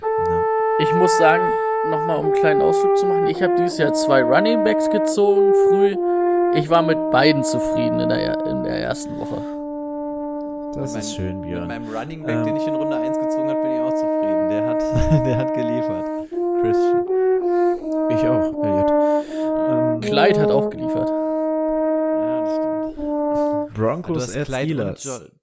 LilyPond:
\new Staff \with { instrumentName = "horn" } { \time 4/4 \tempo 4 = 81 a'2. g'4~ | g'8 f'8 dis'2 g'4 | f'4 dis'2. | d'1~ |
d'8 dis'2.~ dis'8~ | dis'2 f'4 fis'8 f'8 | dis'4 d'4 dis'4 gis4 | dis'2. d'4 | }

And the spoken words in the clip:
Ja. ich muss sagen, nochmal um einen kleinen Ausflug zu machen, ich habe dieses Jahr zwei Running Backs gezogen, früh. Ich war mit beiden zufrieden in der, in der ersten Woche. Das Mit ist schön, Mit Björn. meinem Running Back, Ähm, den ich in Runde 1 gezogen habe, bin ich auch zufrieden. Der hat, der hat geliefert. Christian. Ich auch, Elliot. Ähm, Clyde hat auch geliefert. Ja, das stimmt. Broncos du hast at Clyde und, Steelers.